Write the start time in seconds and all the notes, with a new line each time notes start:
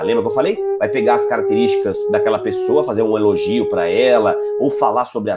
0.00 A#4
0.24 G#4
0.54 G4
0.81 G#4
1.33 G4
1.90 G#4
2.37 F#4
2.92 G#4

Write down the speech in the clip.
Lembra que eu falei? Vai pegar as características daquela pessoa, fazer um elogio para ela, ou falar sobre a